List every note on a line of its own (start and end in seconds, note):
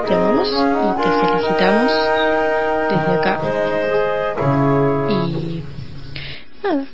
0.00 0.52 C4
0.00 0.49 D#4
0.00 0.96 G#4
0.00 0.47 D#5
0.49 0.72 C#4
0.49 0.97 C#4
0.49 0.74 F5
0.72 0.96 D#4
0.72 0.96 F#5
0.96 1.43 D4
0.96 1.41 F4
0.96 3.41 A#4
0.96 1.43 G#5
1.41 3.87 D#4
1.41 2.94 D#4
1.41 3.43 G5
2.94 3.41 D#3
3.41 4.36 G#3
3.41 4.35 C5
3.41 4.36 D#5
3.90 4.36 G#4
4.35 5.34 C#3
4.35 5.30 E4
4.35 5.29 G#4
4.35 5.30 C#5